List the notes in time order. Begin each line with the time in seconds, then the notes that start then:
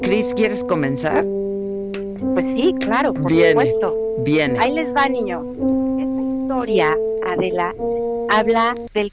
0.00 B3
1.08 G3
2.20 C4
3.32 A3
4.44 B3
5.59 C4
6.65 A3
7.78 A#3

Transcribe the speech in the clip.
Chris, ¿quieres comenzar? Pues sí, claro, por Viene. supuesto. Viene. Ahí les va, niños. Esta historia, Adela, habla del